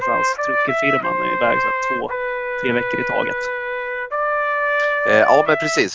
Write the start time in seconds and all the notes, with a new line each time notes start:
0.00 C5
0.37 D5
0.67 E5
1.03 C5
2.09 B4
4.10 D5
5.46 E5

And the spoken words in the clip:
för hans truckerfirma. Han är iväg så två, tre veckor i taget. Eh, ja men precis,